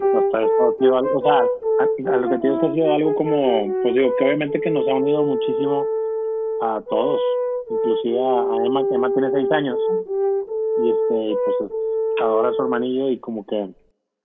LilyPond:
\new Staff \with { instrumentName = "horn" } { \time 4/4 \tempo 4 = 149 g'4 a'4 g'8 c''8 b'4 | a'4 g'8 f'8 e'4 fis'8 gis'8 | a'8 g'8 fis'4 b'4 a'4~ | a'1~ |
a'4 b'2 a'4 | g'1 | a'4 g'4 a'2 | b'4 a'2. | }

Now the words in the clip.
Hasta eso ha sido algo, o sea, a, lo que te digo es que ha sido algo como, pues digo, que obviamente que nos ha unido muchísimo a todos, inclusive a, Emma, que Emma tiene seis años y este, pues adora a su hermanillo y como que